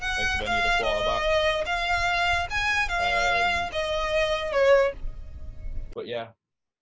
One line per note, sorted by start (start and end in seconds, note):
0.00 0.41 F#5
0.46 0.83 F5
0.83 1.64 D#5
1.65 2.47 F5
2.50 2.88 G#5
2.88 3.70 F5
3.72 4.52 D#5
4.52 4.93 C#5